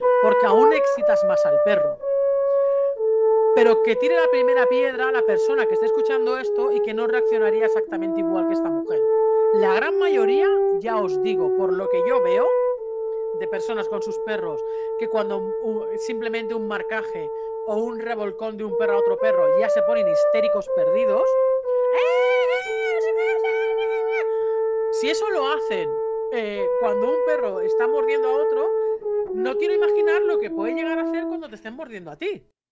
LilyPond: \new Staff \with { instrumentName = "horn" } { \time 4/4 \tempo 4 = 61 b'8 a'16 cis''16 d''4 cis''4 a'4 | b'4 a'4. gis'8 a'4 | e'4 a'4 g'4 fis'4 | b'4 a'2.~ |
a'2. ais'8 c''8 | d''4 c''4 b'4 a'4~ | a'2. b'4 | a'4. gis'16 fis'16 gis'4 e'4 | }